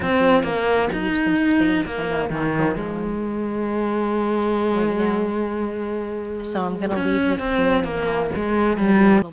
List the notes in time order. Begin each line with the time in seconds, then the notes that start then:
0.01 C4
0.43 A#3
0.93 D#4
1.85 A#3
2.30 D#3
2.75 G#3
6.95 C#4
7.39 C4
7.84 A#3
8.35 G#3
8.77 G3